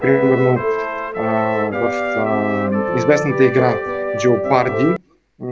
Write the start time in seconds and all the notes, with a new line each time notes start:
0.00 G#3 B3 B4 E5
0.55 A3 E4 A4 C5
1.13 A4 C5 E5
1.71 B3 G4 D5 F5
2.25 C4 C5 E5
2.71 A4 D5
2.87 F3
3.25 G3 G4 B4
3.54 A3 C5
3.85 B3 D5
4.14 G3
4.43 C4 E5
4.70 A3 C5
4.85 B4